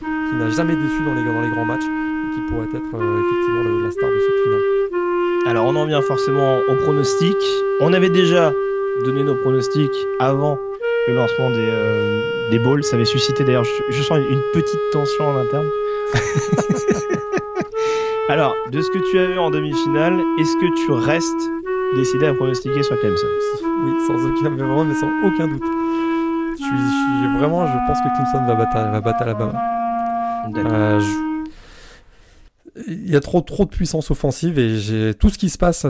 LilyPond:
\new Staff \with { instrumentName = "clarinet" } { \time 4/4 \tempo 4 = 61 dis'2. f'4 | g'4 f'4 g'2~ | g'2. ais'4~ | ais'4 gis'2.~ |
gis'2 a'4 fis'4 | e'2 fis'4 gis'4 | e'4 dis'4 e'4 cis'4 | b4. ais16 gis16 ais4 dis'4 | }